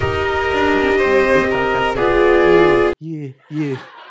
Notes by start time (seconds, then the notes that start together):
0.00 D#4 G4 A#4 D#5
0.52 D4
0.97 C4 C5
1.50 A#4
1.95 B3 F4 G#4 D5